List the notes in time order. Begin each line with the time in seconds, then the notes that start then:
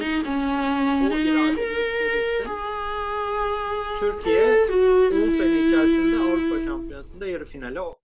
0.00 D#4
0.24 C#4
1.10 D#4
1.56 A#4
2.45 G#4
4.24 A4
4.68 F#4
5.12 E4